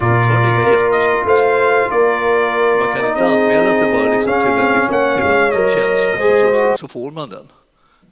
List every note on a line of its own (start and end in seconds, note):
0.00 0.62 A#2
0.00 2.99 F4
0.00 1.26 A#4
0.00 0.91 D5
0.62 1.24 A#3
0.91 1.23 D#5
1.24 1.87 A3
1.24 1.89 C5
1.24 1.90 F5
1.90 3.15 A#3
1.90 3.16 A#4
1.90 3.15 D5
3.01 4.26 D#4
3.15 4.26 C4
3.15 4.89 G#4
3.15 4.25 D#5
4.26 5.52 C#4
4.26 4.56 C#4
4.26 4.89 F5
4.56 4.87 C4
4.89 5.21 A#3
4.89 6.16 C#5
4.89 5.21 F#5
5.21 5.53 G#3
5.21 5.51 F5
5.51 6.17 F#3
5.51 6.17 A#4
5.51 6.76 D#5
6.16 6.76 G#3
6.16 6.51 G#4
6.16 6.76 C5
6.51 6.76 F#4